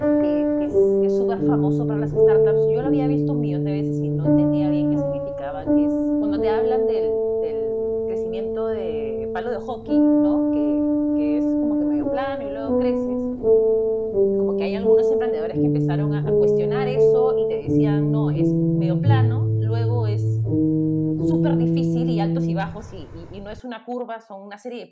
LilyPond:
\new Staff \with { instrumentName = "tuba" } { \time 4/4 \tempo 4 = 85 d'4 g4 d4 a4 | d2 d'4 cis'4 | d'4 a2.~ | a2 d'2~ |
d'4 cis'4 b4 a4 | g4 a4 d4 gis4 | a4 d4 e4 a,4~ | a,4 dis4 e2 | }